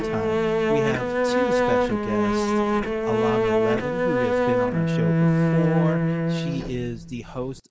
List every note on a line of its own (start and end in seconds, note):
0.00 0.94 A3
0.96 1.89 B3
1.89 2.83 G#3
2.84 3.78 A3
3.80 4.72 B3
4.72 6.60 E3